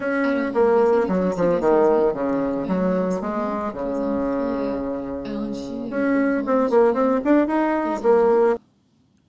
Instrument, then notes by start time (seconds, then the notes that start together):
bassoon
0.00 C#4
0.54 A#3
1.08 F#3
1.36 F3
1.60 D#3
2.13 C#3
2.68 F#3
3.21 G#3
3.73 C#3
5.90 C#4
6.46 C4
6.70 A#3
6.93 C4
7.24 D4
7.47 D#4
8.02 A#3